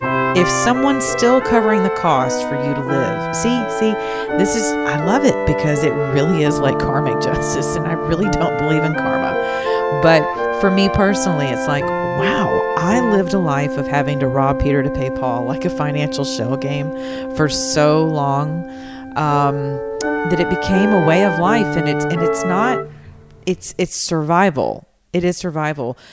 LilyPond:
<<
  \new Staff \with { instrumentName = "trumpet" } { \time 4/4 \tempo 4 = 84 c''8 d''8 e''4 fis''2 | g''2 fis''4 e''4~ | e''4 d''2~ d''8 f''8~ | f''8 g''4 a''4 g''4.~ |
g''8 a''2 g''4.~ | g''1~ | g''1 | fis''4 g''4 fis''4 e''4 | }
  \new Staff \with { instrumentName = "horn" } { \time 4/4 g'4 c''2 b'4~ | b'4 a'2 b'4 | a'8 g'8 f'2~ f'8 a'8~ | a'8 c''2 d''4 c''8~ |
c''1~ | c''1~ | c''2. a'4~ | a'4 b'4 a'4. g'8 | }
  \new Staff \with { instrumentName = "trombone" } { \time 4/4 e'8 f'8 g'4 a'4 dis'4 | e'2 d'2 | cis'4 a2~ a8 d'8~ | d'8 e'4 f'2 e'8~ |
e'8 f'2 e'4.~ | e'1~ | e'1 | d'2. cis'4 | }
  \new Staff \with { instrumentName = "tuba" } { \time 4/4 c4 c'8 b8 a4 b4 | e4 cis'4 d'4 g4 | a4 d2~ d8 d'8~ | d'8 c'8 ais8 a4 ais4 c'8~ |
c'8 f8 g8 a8 f8 c'4.~ | c'1~ | c'2. cis'4 | d'4 g4 d4 a4 | }
>>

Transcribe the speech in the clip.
If someone's still covering the cost for you to live, see, see, this is, I love it because it really is like karmic justice. And I really don't believe in karma. But for me personally, it's like, wow, I lived a life of having to rob Peter to pay Paul like a financial shell game for so long um, that it became a way of life. And it's, and it's not, it's, it's survival it is survival.